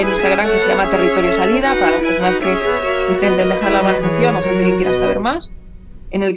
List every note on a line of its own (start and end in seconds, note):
0.00 0.20 E4
0.00 0.41 G#4
0.00 0.19 B4
0.00 0.42 G#5
0.19 0.42 C#4
0.19 0.39 E5
0.42 0.61 A3
0.42 0.82 A4
0.42 1.63 C#5
0.42 0.82 F#5
0.61 0.80 B3
0.80 1.60 C#4
0.80 1.22 G#4
0.80 1.62 E5
1.23 1.63 A4
1.62 2.03 D#4
1.62 1.99 F#4
1.62 2.40 B4
1.62 2.02 F#5
1.99 2.19 E4
1.99 2.23 E4
1.99 2.20 G#5
2.20 2.43 D#4
2.20 2.42 F#4
2.20 2.40 F#5
2.40 2.64 C#4
2.40 2.82 G#4
2.40 3.20 C#5
2.40 3.20 E5
2.64 2.82 B3
2.82 3.19 A#3
2.82 3.62 F#4
3.19 3.39 B3
3.19 4.41 B4
3.19 3.61 D#5
3.42 3.62 A#3
3.61 3.82 G#3
3.61 3.82 E4
3.61 3.79 E5
3.79 4.02 F#3
3.79 4.00 F#4
3.79 3.99 D#5
4.00 4.42 E3
4.00 4.40 G#4
4.00 4.82 C#5
4.41 4.81 F#3
4.41 5.25 F#4
4.41 4.81 A#4
4.81 5.21 B2
4.81 5.23 B4
4.81 5.22 D#5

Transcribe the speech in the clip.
en Instagram que se llama Territorio Salida para las personas que intenten dejar la organización o gente que quiera saber más, en el